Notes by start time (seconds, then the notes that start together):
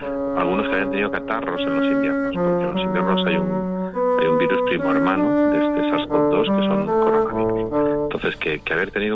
0.00 C#3
1.52 C#4
2.33 F3
2.72 F#3
3.92 B3
4.77 C#4
5.14 D4
6.08 D3
6.45 G3
6.85 A3
7.30 A2
7.70 D3